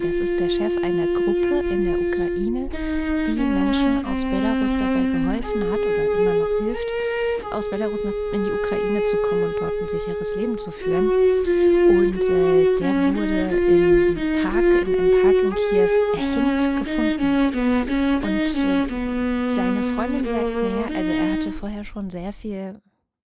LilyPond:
\new Staff \with { instrumentName = "viola" } { \time 4/4 \tempo 4 = 89 f'1 | dis'4 cis'4 c'2 | gis'2 ais'4 gis'4~ | gis'1 |
fis'4 f'4 fis'4 cis'8 dis'8 | f'4 dis'8 f'8 fis'4 gis'4 | cis'4 dis'8 cis'8 b8 cis'8 dis'8 cis'8 | b2 ais4 dis'4 | }